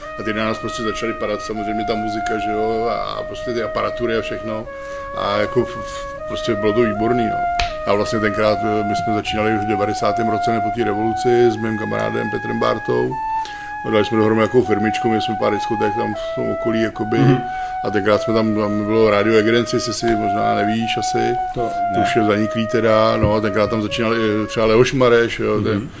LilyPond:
\new Staff \with { instrumentName = "flute" } { \time 4/4 \tempo 4 = 78 dis''2 f''2 | dis''2 cis''2 | dis''4 f''4 dis''4 f''4 | fis''4 f''4 fis''4 gis''4~ |
gis''4 a''8 gis''4. fis''4 | gis''4 e''4 fis''4. e''8 | dis''2 f''4 fis''4 | f''4 dis''2 cis''4 | }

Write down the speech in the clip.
a ty na nás prostě začaly padat samozřejmě ta muzika, že jo, a prostě ty aparatury a všechno. A jako prostě bylo to výborný, no. A vlastně tenkrát eh, my jsme začínali už v 90. roce po té revoluci s mým kamarádem Petrem Bartou. Dali jsme dohromady nějakou firmičku, měli jsme pár diskoték tam v tom okolí, jakoby. Mm-hmm. A tenkrát jsme tam, tam bylo Radio Egerenci, jestli si možná nevíš asi. To ne. to už je zaniklý teda, no, a tenkrát tam začínal i třeba Leoš Mareš, jo, mm-hmm.